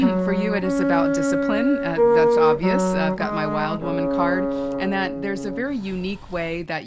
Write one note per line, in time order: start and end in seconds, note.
0.00 0.60 F#3
0.60 1.95 C#4
1.95 2.56 A#3
2.61 3.17 F#3
3.17 3.78 G#3
3.80 5.64 C#3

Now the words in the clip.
for you, it is about discipline. Uh, that's obvious. I've got my wild woman card, and that there's a very unique way that